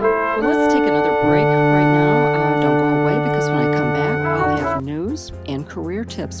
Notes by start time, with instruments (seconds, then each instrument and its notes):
0.00 tuba A3, trombone E4, horn A4, trumpet C5
0.38 tuba D4, trombone D4, trumpet F#5
1.22 tuba D3
4.23 trombone E4
4.39 tuba D4, trombone F#4
4.60 tuba C#4, trombone E4